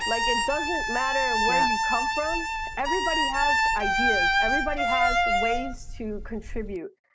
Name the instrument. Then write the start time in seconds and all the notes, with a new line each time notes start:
violin
0.00 A#5
0.49 A5
2.84 A#5
3.33 A5
3.79 G5
4.76 F5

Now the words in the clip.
Like it doesn't matter where Yeah. you come from. Everybody has ideas. Everybody has ways to contribute.